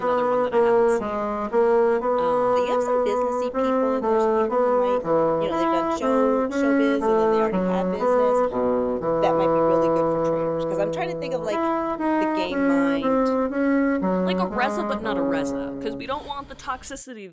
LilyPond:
\new Staff \with { instrumentName = "bassoon" } { \time 4/4 \tempo 4 = 120 b4 ais4 gis4 ais4 | b2. c'4 | a4 b4 e4 e'4 | c'4 cis'4 a4 fis4 |
b4 b,4 e2~ | e2. e'4 | dis'4 cis'4 c'4 cis'4 | fis4 gis4 cis2 | }